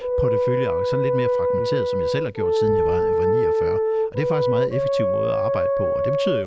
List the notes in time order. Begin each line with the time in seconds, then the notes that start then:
0.00 B4
2.35 A4
4.13 B4
4.70 C#5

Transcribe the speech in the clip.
portefølje, sådan lidt mere fragmenteret, mm. som jeg selv har gjort, siden jeg var, jeg var 49. Og det er faktisk en meget effektiv måde at arbejde på, og det betyder jo,